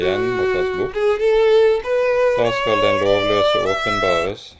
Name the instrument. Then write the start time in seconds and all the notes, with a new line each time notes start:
violin
0.01 F#4
0.93 G#4
1.19 A4
1.83 B4
2.44 C#5
3.05 D5
3.66 E5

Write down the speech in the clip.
igjen, må tas bort. Da skal den lovløse åpenbares,